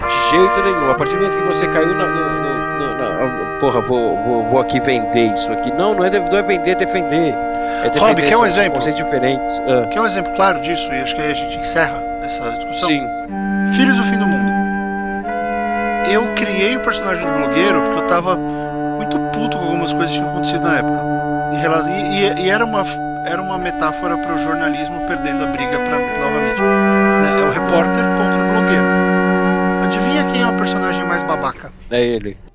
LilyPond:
<<
  \new Staff \with { instrumentName = "flute" } { \time 4/4 \tempo 4 = 61 d''4 dis''2. | f''1~ | f''1~ | f''4. g''2 f''8~ |
f''8 e''2 fis''4.~ | fis''1~ | fis''2. e''4 | fis''1 | }
  \new Staff \with { instrumentName = "trumpet" } { \time 4/4 ais'1~ | ais'1~ | ais'1~ | ais'2.~ ais'8 b'8~ |
b'4. a'2~ a'8~ | a'1~ | a'2 b'2 | ais'1 | }
  \new Staff \with { instrumentName = "trombone" } { \time 4/4 f'4 g'2. | d'1~ | d'1~ | d'1~ |
d'4. cis'4 d'4.~ | d'1~ | d'2. g'4 | cis'1 | }
  \new Staff \with { instrumentName = "cello" } { \time 4/4 ais4 dis2. | ais1~ | ais1~ | ais4. g2 gis8~ |
gis4. a4 d4.~ | d1 | d'4. cis'8 b8 a8 g4 | fis1 | }
>>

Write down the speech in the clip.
De jeito nenhum. A partir do momento que você caiu na, no, no, no, na, porra, vou, vou, vou aqui vender isso aqui. Não, não é, não é vender, é defender. É Rob, quer um exemplo? diferentes. Uh. Quer um exemplo claro disso? E acho que aí a gente encerra essa discussão. Sim. Filhos do Fim do Mundo. Eu criei o personagem do blogueiro porque eu tava muito puto com algumas coisas que tinham acontecido na época. Em relação, e, e, e era, uma, era uma metáfora para o jornalismo perdendo a briga para nova mídia. Né? É o repórter contra o blogueiro. Adivinha quem é o personagem mais babaca? É ele.